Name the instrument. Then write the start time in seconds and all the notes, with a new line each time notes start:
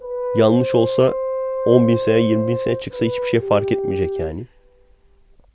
horn
0.00 B4
0.47 C5
2.90 B4
3.38 G4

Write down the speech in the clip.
Yanlış olsa 10 bin sene 20 bin sene çıksa hiçbir şey fark etmeyecek yani.